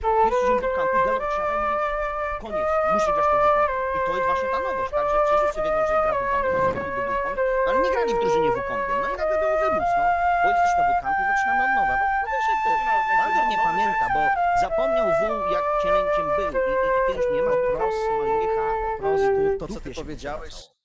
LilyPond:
\new Staff \with { instrumentName = "flute" } { \time 4/4 \tempo 4 = 98 a'8 b'8 c''4 d''2 | dis''4 d''4 c''2 | d''4 dis''4 cis''8 c''8 cis''4 | c''4 ais'4 cis''4 dis''4 |
f''2 g''2 | a''2. g''8 f''8 | e''4 d''2 c''4 | b'4 a'2 g'4 | }